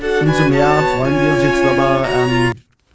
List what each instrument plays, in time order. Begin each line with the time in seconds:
0.00 cello D4, viola F#4, violin A4 F#5
0.26 violin B4 G#5
0.51 cello C#4, violin C#5 A5
0.73 cello B3
1.02 cello C#4, viola F4, violin G#5
2.03 cello F#4, viola F#4, violin A#5
2.29 cello F4, viola F4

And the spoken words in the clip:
umso mehr freuen wir uns jetzt aber ähm,